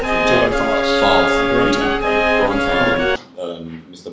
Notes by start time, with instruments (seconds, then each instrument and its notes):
0.00 cello C4, viola G#4, clarinet D#5, oboe G#5
0.49 cello C#4, clarinet C#5, oboe F5
1.80 oboe F#5
2.00 cello C4, clarinet D#5, oboe G#5
2.47 cello C#4, clarinet C#5, oboe F5
2.73 cello F4
2.96 cello A#3, viola F#4, oboe F#5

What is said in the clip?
So you So like Falz. Falz, And Runtown. um, Runtown, um, Mr.